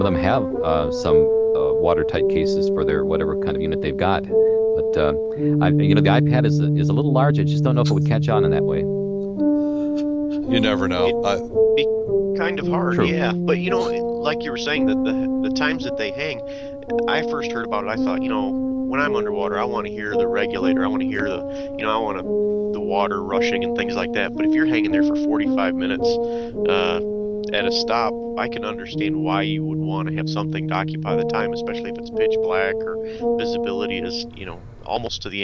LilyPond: \new Staff \with { instrumentName = "tuba" } { \time 4/4 \tempo 4 = 56 c'8 b8 a4 g2 | a4 d2~ d8. g16~ | g8. d'4 c'8 ais8 a8 g8 f16~ | f8. ais4 c'4 cis'4 ais16~ |
ais8. c'4 gis4 ais8 c'8 cis'16~ | cis'8. gis4 ais4 dis'8 d'8 c'16~ | c'16 ais8 gis4 ais4~ ais16 dis4~ | dis4 ais4 a4 ais4 | }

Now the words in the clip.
of them have uh, some uh, watertight cases for their whatever kind of unit they've got. But uh, I, you know, the iPad is a, is a little large. I just don't know if it would catch on in that way. you never know. It- I, kind of hard True. yeah. But you know like you were saying that the the times that they hang i first heard about it i thought you know when i'm underwater i want to hear the regulator i want to hear the you know i want to the water rushing and things like that. But if you're hanging there for 45 minutes uh at a stop i can understand why you would want to have something to occupy the time especially if it's pitch black or visibility is you know almost to the